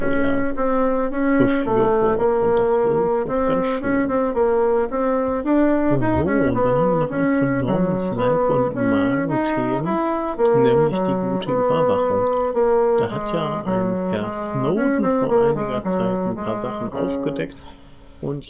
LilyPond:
\new Staff \with { instrumentName = "bassoon" } { \time 4/4 \tempo 4 = 110 cis'4 c'4 cis'4 a4 | ais2 c'4 cis'8 c'8 | ais4 c'4 d'4 dis'8 cis'8 | b4 cis'4 fis4 b4 |
cis'4 dis'4 e'4 ais4 | fis4 b2 ais4 | gis4 fis4 gis4 cis'8 c'8 | ais8 gis8 fis4 gis4 cis4 | }